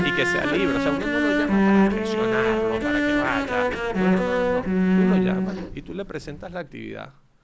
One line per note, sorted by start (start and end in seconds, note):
0.00 0.43 F4
0.43 0.55 D4
0.55 1.01 C#4
1.03 1.48 D4
1.48 1.91 G3
1.91 2.81 A3
2.81 3.27 D4
3.28 3.48 C#4
3.48 3.71 B3
3.74 3.95 A#3
3.95 4.17 F#3
4.17 4.62 B3
4.65 5.56 F#3